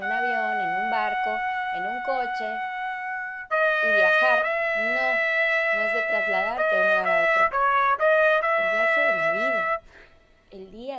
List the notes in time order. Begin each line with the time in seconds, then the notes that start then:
0.00 F#5
3.50 D#5
4.43 E5
6.56 D#5
7.04 E5
7.51 C#5
7.99 D#5
8.42 E5